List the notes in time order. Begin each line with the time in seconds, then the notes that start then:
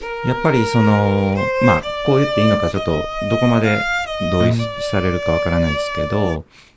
0.01 A#4
1.35 C5
1.82 D5
2.75 D#5
3.63 F5
4.06 D#5
4.58 D5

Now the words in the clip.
やっぱりそのまあこう言っていいのかちょっとどこまで同意しされるかわからないですけど、